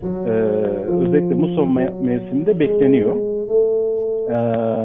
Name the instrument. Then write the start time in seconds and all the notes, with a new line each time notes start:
tuba
0.02 F#3
0.86 F3
1.74 F#3
2.62 G#3
3.47 A3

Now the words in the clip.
e, özellikle muson mevsiminde bekleniyor. E,